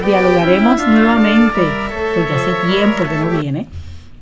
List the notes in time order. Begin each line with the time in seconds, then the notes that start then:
0.00 B3 G4 D5 G5
0.40 C#4 E4 E5
0.76 D4 F4 F5
1.14 A4 D5
1.51 G3 A#4 E5
1.90 A3 A4 C#5
2.28 F3
2.65 G3 A#4
3.04 A3 A4
3.22 G4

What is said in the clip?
dialogaremos nuevamente, porque hace tiempo que no viene,